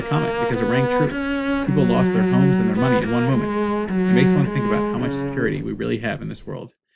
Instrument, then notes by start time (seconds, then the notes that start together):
cello
0.00 A#3
0.54 B3
1.11 C#4
1.66 F#3
2.75 B3
3.04 A#3
3.32 G#3
3.88 F#3
4.45 G#3
4.97 C#3